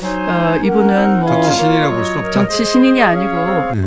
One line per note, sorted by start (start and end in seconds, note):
0.00 0.31 F#3
0.00 0.64 D#4
0.00 0.64 C5
0.00 0.65 G#5
0.31 0.61 G#3
0.61 0.92 A#3
0.61 0.93 C#4
0.61 1.24 A#4
0.61 1.27 F#5
0.93 1.26 C4
0.93 1.24 D#4
1.24 1.56 C#4
1.24 2.19 F4
1.24 1.55 G#4
1.24 1.88 F5
1.56 1.88 A#3
1.56 2.48 C#5
1.88 2.49 F#3
1.88 3.13 D#5
2.20 2.49 A#4
2.48 3.11 G#3
2.48 3.74 G#4
2.48 3.10 C5
3.10 3.42 C#4
3.10 3.72 C#5
3.10 3.74 F5
3.45 3.74 C4